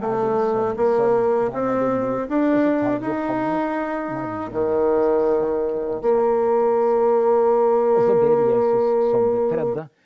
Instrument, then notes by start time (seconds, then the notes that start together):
bassoon
0.00 A3
0.76 A#3
1.53 C4
2.29 D4
3.00 D#4
4.52 D#3
6.01 A#3